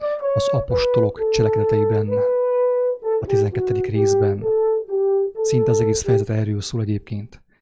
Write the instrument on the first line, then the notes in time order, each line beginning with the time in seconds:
horn
0.00 D5
0.20 C#5
0.69 B4
1.17 A4
2.07 B4
3.02 A4
3.28 G4
3.52 F#4
3.93 G4
4.41 A4
4.88 G4
5.34 A4
6.04 G4